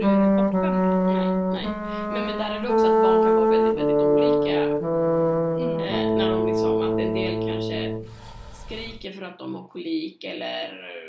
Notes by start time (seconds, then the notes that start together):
0.00 G3
0.51 F#3
1.63 G#3
2.67 A3
3.75 D3
4.80 E3
5.87 A2